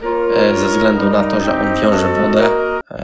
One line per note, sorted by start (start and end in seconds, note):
0.00 0.46 A#3
0.00 0.95 F4
0.00 1.41 A#4
0.00 0.93 C#5
0.46 0.93 G#3
0.93 1.42 G3
0.93 1.89 D#4
0.93 2.81 D#5
1.42 2.36 C4
1.42 1.88 G4
1.90 2.81 F#4
1.90 2.37 A4
2.36 2.81 A#3
2.36 2.81 A#4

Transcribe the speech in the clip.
e, ze względu na to, że on wiąże wodę